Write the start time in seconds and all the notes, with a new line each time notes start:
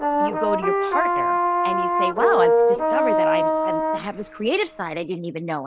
0.00 D4
0.31 D#4
0.62 G4
0.91 F4
2.19 A#3
2.78 D#4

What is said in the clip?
you go to your partner and you say, wow, I've discovered that I'm, I have this creative side I didn't even know.